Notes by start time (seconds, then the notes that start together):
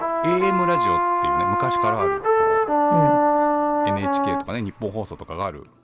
0.00 E4
0.40 F4
1.98 G4
2.24 A4
2.67 D4
4.00 C#4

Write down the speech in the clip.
AM ラジオっていうね、昔からある、こう、うん。NHK とかね、日本放送とかがある、